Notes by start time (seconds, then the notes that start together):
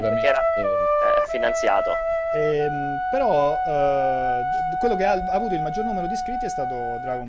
0.00 E5
0.63 D5
1.27 E5
2.52 F#5